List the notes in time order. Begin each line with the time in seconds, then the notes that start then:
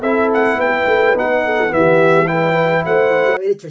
0.00 C4 E4 A4 E5
0.33 F#5
0.56 B3 B4 G5
0.86 A3
1.14 B3 D#4 F#5
1.44 A4
1.68 E3 B3 E5
1.76 G4
2.27 E4 B4 G5
2.85 A3 C5 F#5